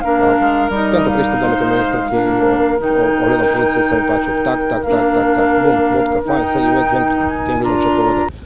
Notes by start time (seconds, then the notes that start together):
0.00 A#3 D4 A#4 F5
0.39 G#3
0.69 G3 D#4 D#5
1.07 F5
1.41 G#3 C5
2.09 A#3 D4 A#4
2.78 D#3 D#4 G5
4.83 A#3 D4 F5
6.24 D#4 G5
7.28 G#5
7.61 D4 F4 A#5